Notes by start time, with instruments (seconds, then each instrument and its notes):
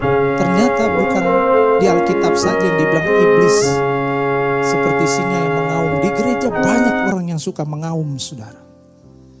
0.00 tuba C#3, trombone C#4, horn G#4, trumpet F5
0.58 tuba C#4
0.94 tuba C4
1.21 tuba A#3, trombone C4, horn C5
1.52 tuba A3
1.81 tuba A#3, trombone C#4, horn F4
2.09 tuba G#3
2.42 tuba F#3, horn A#4, trumpet D#5
3.04 tuba G#3, trombone C4, horn G#4
3.61 tuba C#3, trombone C#4, trumpet F5
5.89 tuba C#4
6.49 trombone D#4, trumpet F#5
6.56 tuba C4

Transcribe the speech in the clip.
Ternyata bukan di Alkitab saja yang dibilang iblis seperti singa yang mengaum. Di gereja banyak orang yang suka mengaum, Saudara.